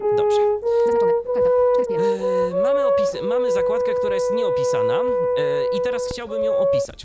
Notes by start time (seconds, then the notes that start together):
0.00 G#4
0.62 A#4
1.25 B4
1.86 A#4
2.19 B4
2.50 C#5
3.13 B4
6.27 C#5